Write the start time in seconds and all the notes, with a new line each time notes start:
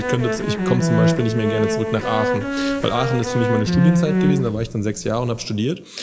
0.00 B3
0.19 A3
0.41 G#3
0.58 F#3
0.79 E3
1.18 A3
2.01 B3
2.41 C#4
2.84 A#3
3.23 B3
3.66 F3
4.05 F#3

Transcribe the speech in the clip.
Ich könnte, ich komme zum Beispiel nicht mehr gerne zurück nach Aachen, weil Aachen ist für mich meine Studienzeit gewesen. Da war ich dann sechs Jahre und habe studiert